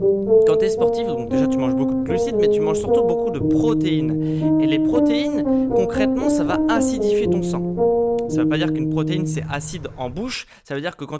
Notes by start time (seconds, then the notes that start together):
0.00 G3
0.26 A3
0.77 A#3
1.30 C4
2.08 A#3
2.31 G#3
2.86 A#3
3.39 D#3
4.40 D#4
4.93 D4
5.44 C4
5.70 A#3
5.94 C4
6.22 D4
6.48 D#4
6.73 C4
6.97 G#3
7.24 F3
7.77 A#3
8.28 D#3